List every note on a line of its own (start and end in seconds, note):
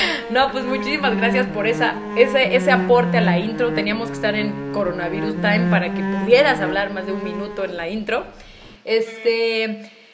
0.00 0.48 A#3
0.49 0.97 G#3
0.99 1.47 G3
1.47 1.92 D#3
1.92 2.41 G#3
2.44 2.92 F#3
2.92 3.40 F3
3.44 3.88 D#3
3.88 4.85 C#3
4.88 5.34 D#3
5.34 5.83 F3
5.83 6.30 G3
6.30 6.79 D#3
6.79 7.76 G#3